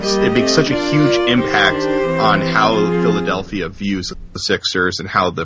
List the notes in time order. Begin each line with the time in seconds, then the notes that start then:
0.00 G3 A#3 G4 D#5
0.32 A3 C4
0.66 A#3 D4 F4 D5
1.02 F4
1.35 D#3 D#4 G4 C5
1.70 D4
2.03 E3 C4
2.69 F3 F4 G#4